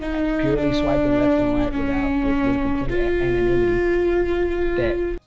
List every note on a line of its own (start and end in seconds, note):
0.00 0.56 D#4
0.56 1.71 D4
1.71 2.86 C#4
2.90 5.18 F4